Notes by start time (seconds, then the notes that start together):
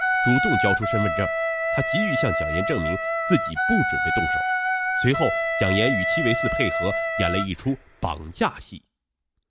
0.00 F#5
0.81 E5
3.55 F#5
5.12 E5